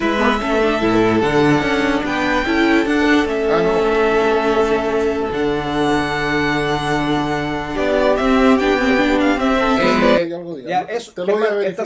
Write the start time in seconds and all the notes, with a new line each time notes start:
0.00 G#3 E4 B4 E5
0.17 B3
0.40 A3 C#4 A4
0.61 D4
0.80 A2 E4
1.20 D3 D4 F#5
1.61 C#4
2.03 B3 B4 G5
2.45 C#4 E4 A4
2.85 D4 F#5
3.24 A3 C#4 E5
5.31 D3 D4 F#5
7.72 B3 G4 D5
8.16 C4 E5
8.57 B3 D4 G5
8.79 C4
8.97 D4
9.20 F5
9.36 C4 E5
9.59 A4
9.81 G#3 B3 B4
10.01 D5